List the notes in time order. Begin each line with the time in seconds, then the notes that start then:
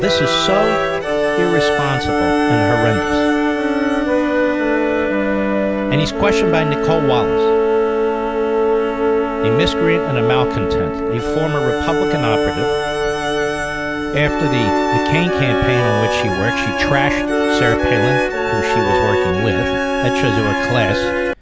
0.00 E3 G4 B4 E5
0.50 C#5
1.00 D3 A4 D5 F#5
2.01 D4 A4
3.55 C#4
4.05 B3 B4
4.58 A3
5.07 G3 E5
6.07 A3 C#4 A4
11.17 D3 D4 F#5
14.24 D4 F#4 A5
15.25 C#4 D5 G#5
15.75 B3
16.25 C#4 F4 C#5
16.78 D4
17.27 F#4 A4 F#5
17.78 B4 G#5
18.30 A3 C#5 A5
18.82 B3
19.34 C#4 G#5
20.34 F4
20.87 B4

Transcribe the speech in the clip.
This is so irresponsible and horrendous. And he's questioned by Nicolle Wallace, a miscreant and a malcontent, a former Republican operative after the McCain campaign on which she worked, she trashed Sarah Palin, who she was working with. That shows you what class